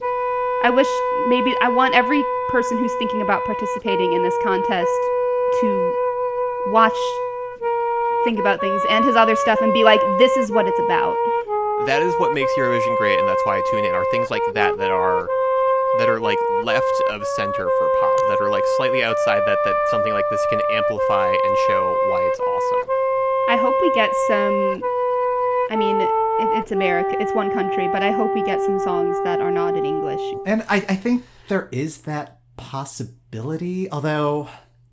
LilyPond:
\new Staff \with { instrumentName = "saxophone" } { \time 4/4 \tempo 4 = 63 b'1 | ais'4 b'2. | ais'8. b'16 cis''4 c''4 ais'4 | gis'8 ais'8 c''2 ais'16 gis'16 ais'8 |
c''4 ais'8 c''8 cis''8 c''4. | d''2 c''4. b'8 | c''2 b'4 a'4 | g'1 | }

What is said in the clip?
I wish maybe I want every person who's thinking about participating in this contest to watch think about things and his other stuff and be like this is what it's about. That is what makes Eurovision great, and that's why I tune in. Are things like that that are that are like left of center for pop, that are like slightly outside that that something like this can amplify and show why it's awesome. I hope we get some I mean it, it's America, it's one country, but I hope we get some songs that are not in English. And I, I think there is that possibility, although,